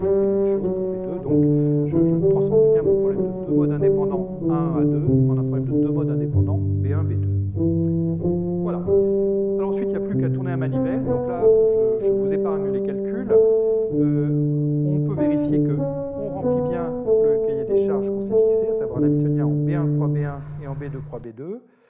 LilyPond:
\new Staff \with { instrumentName = "tuba" } { \time 4/4 \tempo 4 = 95 g4 fis4 d4 e8 g8 | a8 g8 fis8 d8 g8 fis8 e8 d8 | c4 d4 g,2 | e4 f4 g2 |
c4 c'8 b8 a4 g4~ | g4 a4 d2 | d'8 d8 cis'4 b4 a4 | g4 a4 d2 | }